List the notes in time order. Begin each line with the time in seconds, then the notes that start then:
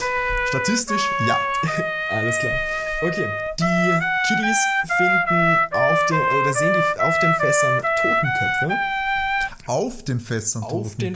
0.00 B4
0.87 C#5
1.66 D#5
3.60 E5
4.00 F#5
4.42 G5
4.89 F5
5.26 E5
5.71 D5
6.11 C5
6.54 D5
6.98 E5
7.39 D5
7.83 E5
8.24 F#5
8.69 G5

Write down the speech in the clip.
Statistisch ja. Alles klar. Okay. Die Kiddies finden auf den, oder sehen die auf den Fässern Totenköpfe. Auf den Fässern Auf den.